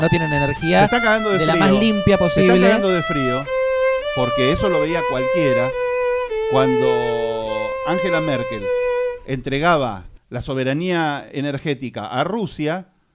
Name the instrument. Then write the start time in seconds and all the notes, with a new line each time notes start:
violin
0.00 A5
0.60 G5
0.87 F5
1.16 E5
1.74 D5
2.87 E5
3.45 C5
4.01 D5
4.58 C5
4.88 B4
5.15 C5
5.72 B4
6.29 A4
7.46 C5
8.60 B4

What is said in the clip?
no tienen energía se está cagando de, la frío. más limpia Se posible. está cagando de frío porque eso lo veía cualquiera cuando Angela Merkel entregaba la soberanía energética a Rusia,